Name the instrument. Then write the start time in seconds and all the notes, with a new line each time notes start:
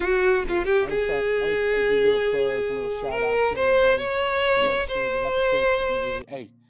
violin
0.00 F#4
0.48 F4
0.65 G4
0.89 G#4
3.10 A#4
3.56 C5
3.98 C#5
4.88 C5